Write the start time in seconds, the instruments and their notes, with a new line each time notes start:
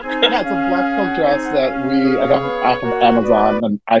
0.00 bassoon C4, clarinet D#4, oboe G#4, flute G#5
0.40 bassoon C#4, clarinet C#4, flute F5
1.02 flute F#5
1.20 bassoon C4, clarinet D#4, flute G#5
1.43 flute F#5
1.59 clarinet C#4, bassoon C#4, flute F5
2.01 clarinet G#4, oboe C#5
2.40 bassoon B3
2.81 bassoon A#3, clarinet F#4, flute F#5
3.21 bassoon B3, oboe B4, flute D5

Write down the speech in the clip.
yeah, it's a black silk dress that we I got off of Amazon, and I